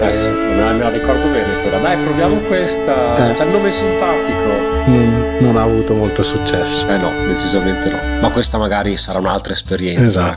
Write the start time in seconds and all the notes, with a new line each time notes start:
0.00 C#4 E4 A4 E5
0.81 D4 F#5
1.62 D3
2.40 A3 C#4 E5
6.02 D3 D4 F#5
7.61 D4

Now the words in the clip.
Eh e... sì, me la, me la, ricordo bene quella. Dai, proviamo questa. Eh, C'ha il nome simpatico. Non, non, ha avuto molto successo. Eh no, decisamente no. Ma questa magari sarà un'altra esperienza esatto.